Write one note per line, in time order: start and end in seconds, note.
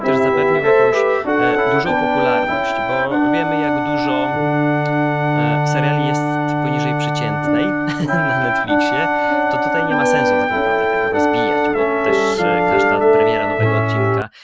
0.00 0.32 C4
0.00 0.62 E4
0.00 0.64 G4
0.00 1.26 E5
0.32 0.61 B3
0.61 1.23 A3
0.61 0.93 A4
0.61 0.91 C5
0.91 1.24 G4
0.91 1.22 B4
1.24 1.54 D4
1.24 1.55 F#4
1.24 1.87 A4
1.24 1.85 F#5
1.54 1.85 C#4
1.54 1.85 E4
1.85 2.48 B3
1.85 2.47 D4
1.85 2.48 B4
1.85 3.09 G5
2.47 3.09 C#4
2.47 3.08 E4
2.47 9.91 A4
3.09 4.32 D4
3.09 8.04 D4
3.09 8.05 F#5
4.33 7.42 D3
7.44 8.05 D4
8.05 8.66 C#4
8.05 8.67 E4
8.05 8.67 G5
8.67 10.49 D4
8.67 9.28 D4
8.67 9.90 F#5
9.28 9.89 C#4
9.89 10.51 B3
9.89 10.51 B4
9.89 11.13 G5
10.49 11.13 C#4
10.49 11.11 E4
10.49 13.91 A4
11.12 11.74 D4
11.12 11.73 D4
11.12 11.74 F#5
11.73 12.04 A3
11.73 12.37 C#4
11.73 12.36 E5
12.06 12.37 G3
12.37 12.69 F3
12.37 13.61 D4
12.37 12.99 F5
12.70 12.99 G3
12.99 13.58 A3
12.99 14.22 E5
13.58 14.20 A2
13.58 14.22 C#4
13.95 14.22 G4